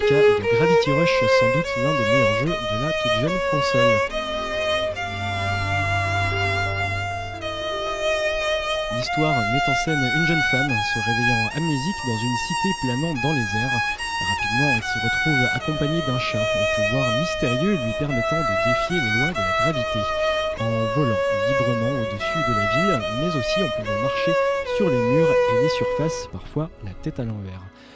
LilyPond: \new Staff \with { instrumentName = "violin" } { \time 4/4 \tempo 4 = 73 gis'8 ais'8 c''4 cis''4 dis''4 | cis''4 dis''4 f''2~ | f''4 dis''2 f''4 | fis''4 gis''4 ais''2 |
gis''4 ais''8 gis''8 fis''4 dis''4~ | dis''2 e''4 fis''8 e''8 | dis''4 cis''2 e''4 | dis''4 cis''4 b'2 | }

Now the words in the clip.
cas de Gravity Rush, sans doute l'un des meilleurs jeux de la toute jeune console. L'histoire met en scène une jeune femme se réveillant amnésique dans une cité planant dans les airs. Rapidement, elle se retrouve accompagnée d'un chat au pouvoir mystérieux lui permettant de défier les lois de la gravité. En volant librement au-dessus de la ville, mais aussi en pouvant marcher sur les murs et les surfaces, parfois la tête à l'envers.